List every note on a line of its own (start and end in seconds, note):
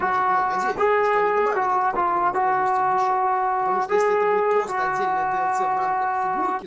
0.00 0.76 F#4
0.78 1.55 G#4
1.55 1.94 F#4
1.95 2.34 F4
2.34 3.89 F#4
3.89 4.67 G#4
4.67 6.62 F#4